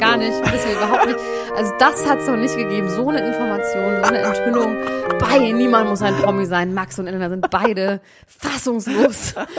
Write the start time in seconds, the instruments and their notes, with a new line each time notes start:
0.00 tuba C4, trombone D#4, horn G4, trumpet D#5
0.49 tuba B3, horn G#4
0.74 trombone F4
0.97 tuba A#3, trombone G4, horn A#4
1.48 trombone F4, trumpet D5
1.95 tuba D#3, trombone G4, trumpet D#5
3.05 tuba D#4, trombone A#4, horn D#5, trumpet G5
3.54 tuba A#3, horn D5, trumpet F5
3.79 tuba G#3
4.04 tuba G3, trombone B4, trumpet G5
4.54 tuba C4, trombone G4, trumpet D#5
4.77 horn C5
5.01 tuba F3, trombone G#4, trumpet D5
5.25 trombone D4, horn B4, trumpet D#5
5.36 horn A4, trumpet F5
5.48 tuba G3, trombone G4, horn B4, trumpet D5
5.75 trombone F4
5.98 tuba C3, trombone E4, horn G4, trumpet C5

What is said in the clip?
Gar nicht, wissen wir überhaupt nicht. Also das hat es noch nicht gegeben. So eine Information, so eine Enthüllung. Bei niemand muss ein Promi sein. Max und Elena sind beide fassungslos,